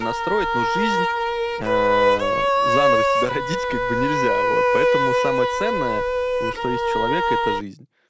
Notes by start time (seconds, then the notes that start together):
0.00 A#4
1.65 B4
2.19 C#5
3.27 B4
6.55 A#4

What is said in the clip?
настроить, но жизнь э, заново себя родить как бы нельзя. Вот. Поэтому самое ценное, что есть у человека, это жизнь.